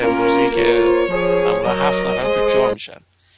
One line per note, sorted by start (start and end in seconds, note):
0.00 1.07 A#3
0.00 0.52 C#4
0.00 0.52 F4
0.00 0.54 A#4
0.52 1.09 F4
0.52 0.80 A#4
0.52 1.63 C#5
0.83 1.11 C5
1.07 1.62 F3
1.07 1.65 G#4
1.07 2.21 C#5
1.63 2.19 F#3
1.63 2.20 A#4
1.63 2.73 D#5
2.21 2.74 G#3
2.21 2.74 G#4
2.21 2.74 C5